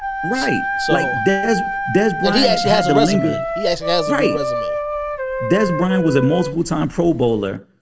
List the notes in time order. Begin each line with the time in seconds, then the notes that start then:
0.00 G5
2.40 F5
3.07 E5
3.80 D5
5.17 C5
5.87 B4